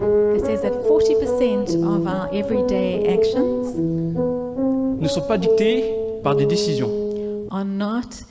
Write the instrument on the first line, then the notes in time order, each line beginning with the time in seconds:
tuba
0.00 G#3
0.41 C#4
0.62 B3
0.82 A3
1.25 B3
1.67 E3
2.08 C#4
2.50 B3
2.93 G#3
3.13 A3
3.32 B3
3.74 E3
4.15 B3
4.56 C4
5.02 C#4
5.41 A3
6.23 G#3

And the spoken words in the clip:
It says that 40% of our everyday actions ne sont pas dictées par des décisions, are not